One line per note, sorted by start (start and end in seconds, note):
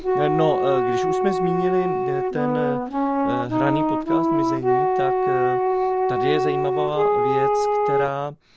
0.00 2.31 F#4
2.31 2.88 B3
2.88 3.46 C#4
3.46 4.03 D#4
4.03 4.59 E4
4.59 6.90 F#4
6.92 8.07 G#4